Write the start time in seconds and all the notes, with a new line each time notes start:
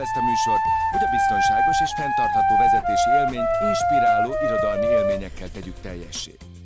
0.00 A5
0.92 G5
1.89 G#5
2.33 G5
2.83 F5
3.35 E5
3.79 F5
4.28 D#5
4.74 D5